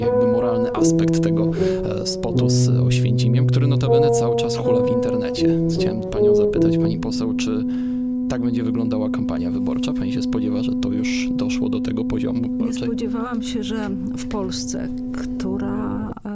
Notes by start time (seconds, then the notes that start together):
0.00 B3
0.77 E3
1.57 F#3
2.33 B2
3.86 A#3
4.62 B3
5.37 E3
5.76 F#3
6.14 G#3
6.55 E3
6.91 B3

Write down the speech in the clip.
jakby moralny aspekt tego e, spotu z Oświęcimiem, który notabene cały czas hula w internecie. Chciałem panią zapytać, pani poseł, czy tak będzie wyglądała kampania wyborcza? Pani się spodziewa, że to już doszło do tego poziomu? Nie spodziewałam się, że w Polsce, która